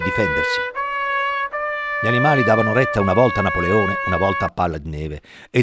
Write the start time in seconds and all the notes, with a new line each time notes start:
0.00 B4
0.74 C#5
1.51 D5
2.98 C#5